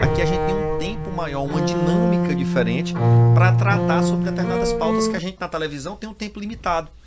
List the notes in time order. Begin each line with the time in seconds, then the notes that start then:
0.02 D#3
1.51 F3
2.97 A#2
3.70 F3
4.44 A#3
4.81 A3